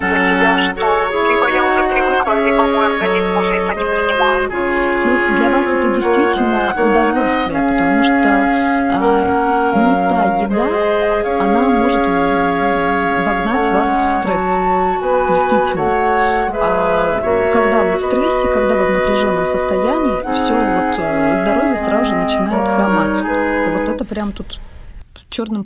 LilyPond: <<
  \new Staff \with { instrumentName = "flute" } { \time 4/4 \tempo 4 = 80 fis''4 cis''4 fis''4 e''8 dis''8~ | dis''2 cis''2 | fis''2 f''2 | fis''4 f''4 dis''4 f''4~ |
f''2 fis''4 a''4 | gis''4 fis''4 e''2 | dis''2. fis''4 | e''4 dis''4 cis''4 b'4 | }
  \new Staff \with { instrumentName = "oboe" } { \time 4/4 a'4 cis''4. c''8 cis''4~ | cis''4 c''4 gis'2 | cis''8 c''8 cis''8 dis''8 gis'2 | ais'2 c''4 cis''4~ |
cis''1 | b'4 cis''4 b'4 cis''4 | b'2. gis'4~ | gis'2 ais'4 gis'4 | }
  \new Staff \with { instrumentName = "clarinet" } { \time 4/4 cis'4 a'8 gis'8 fis'4 gis'4 | a'4 gis'8 fis'8 f'2~ | f'4 dis'4 cis'2~ | cis'2 gis'2~ |
gis'2 cis'4 fis'4~ | fis'2 gis'4 fis'4~ | fis'2. dis'4 | cis'4 c'4 ais8 dis'4. | }
  \new Staff \with { instrumentName = "bassoon" } { \time 4/4 fis4 fis'8 e'8 dis'4 cis'4 | fis4 gis4 cis4 cis'8 c'8 | ais8 gis8 ais8 c'8 cis'2 | ais4 fis4 gis4 cis'4~ |
cis'2 a8 gis8 fis4 | b4 a4 gis4 ais4 | b2. c'4 | cis'4 gis4 g4 gis4 | }
>>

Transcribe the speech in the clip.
для себя, что либо я уже привыкла, либо мой организм уже это не принимает. Ну, для вас это действительно удовольствие, потому что а, не та еда, она может вогнать вас в стресс. Действительно. А когда вы в стрессе, когда вы в напряженном состоянии, все вот э, здоровье сразу же начинает хромать. И вот это прям тут черным